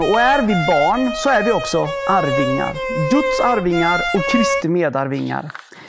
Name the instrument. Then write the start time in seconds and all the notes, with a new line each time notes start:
violin
0.00 D#5
0.48 F5
0.92 D#5
1.85 C#5
2.73 C5
3.72 F5
4.16 C#5